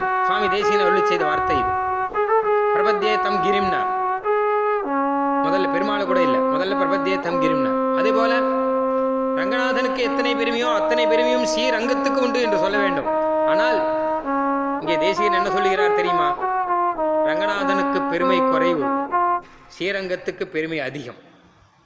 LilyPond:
\new Staff \with { instrumentName = "trombone" } { \time 4/4 \tempo 4 = 99 fis'4 gis'4 fis'4. gis'16 a'16 | gis'4 fis'2 gis'4 | cis'2 c'4 cis'4 | c'1~ |
c'8 cis'4 dis'2 cis'8~ | cis'8 dis'8 cis'8 dis'2 cis'8~ | cis'8 dis'8 f'8 fis'8 gis'8 f'8 fis'8 f'8 | dis'4 cis'4 c'4 cis'8 f'8 | }